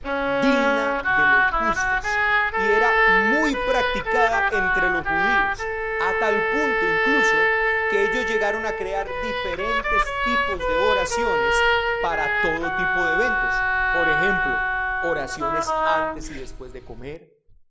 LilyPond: \new Staff \with { instrumentName = "oboe" } { \time 4/4 \tempo 4 = 119 cis'2 fis'4 e'8 fis'8 | gis'4 a'2 b'4 | a'8 g'8 fis'4 g'4 a'4~ | a'1~ |
a'2 b'4 cis''8 d''8 | cis''4 b'4 ais'2 | gis'4 fis'2.~ | fis'2~ fis'8 e'8 dis'4 | }